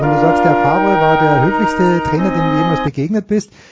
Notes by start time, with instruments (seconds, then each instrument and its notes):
0.00 bassoon D4, clarinet F4, oboe A#4, flute F5
0.71 bassoon D#4, clarinet D#4, flute G5
1.45 flute A#5
2.16 bassoon C4, oboe D#5, flute G#5